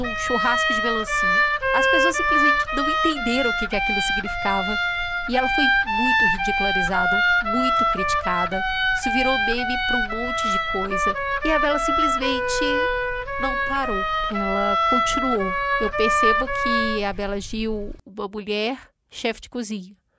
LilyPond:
\new Staff \with { instrumentName = "oboe" } { \time 4/4 \tempo 4 = 113 dis''2 d''4 c''4 | d''4 dis''4 f''4 g''4 | f''2 g''4 a''4 | g''4 f''4 e''4 d''8 e''8 |
fis''4 g''4 fis''4 e''4~ | e''8 d''8 cis''8 d''8 e''4 b'4~ | b'4 cis''4 dis''4 e''4~ | e''4 cis''4 d''4 cis''4 | }